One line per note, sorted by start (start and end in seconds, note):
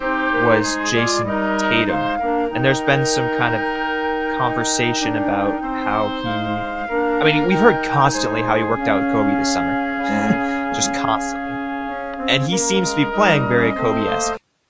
0.00 0.30 C4
0.00 0.94 D#4
0.00 0.62 G4
0.00 0.93 C5
0.31 0.62 A#3
0.62 1.22 G#3
0.62 1.24 G#4
0.94 1.25 F4
0.94 1.24 D5
1.22 1.85 G3
1.22 2.19 D#4
1.22 1.87 A#4
1.22 1.87 D#5
1.87 2.18 G#3
1.87 2.18 C5
1.87 2.49 F5
2.19 2.51 A#3
2.19 2.48 D4
2.19 5.62 A#4
2.48 4.37 D#3
2.48 6.86 D#4
2.48 6.23 G5
4.37 4.99 D#4
4.99 5.61 D4
5.61 6.23 C4
5.61 6.87 C5
6.23 6.87 G#3
6.23 7.48 F5
6.88 7.51 A#3
6.88 7.49 D4
6.88 8.11 A#4
7.49 8.14 D#3
7.49 8.73 D#4
7.49 8.11 G5
8.11 8.76 G#3
8.11 12.48 G#4
8.11 8.74 C5
8.73 13.11 C#4
8.73 9.96 C#4
8.73 13.10 F5
9.96 11.83 C#3
11.87 12.17 C#4
12.17 12.48 C4
12.51 12.80 A#3
12.51 13.75 A#4
12.80 13.12 G#3
13.10 13.76 G3
13.10 13.44 D#4
13.10 14.35 D#5
13.44 13.74 C#4
13.74 14.37 A3
13.74 14.03 C4
13.74 14.37 C5
14.03 14.35 A#3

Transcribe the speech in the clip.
was Jayson Tatum. And there's been some kind of conversation about how he I mean, we've heard constantly how he worked out with Kobe this summer. Just constantly. And he seems to be playing very Kobe esque,